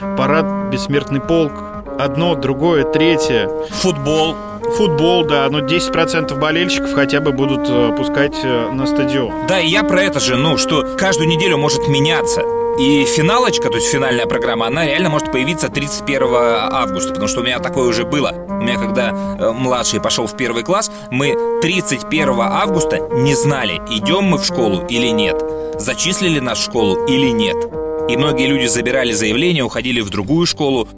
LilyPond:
\new Staff \with { instrumentName = "bassoon" } { \time 4/4 \tempo 4 = 65 g4 gis4 cis4 dis4 | gis4 ais4 c'4 cis'4 | d'4 dis'8 d'8 dis'8 d'8 c'4 | ais1 |
dis'4 gis8 ais8 c'4 f4 | g4 gis2 ais8 gis8 | g8 dis8 ais8 gis8 g8 f8 dis4 | gis4 ais4 dis2 | }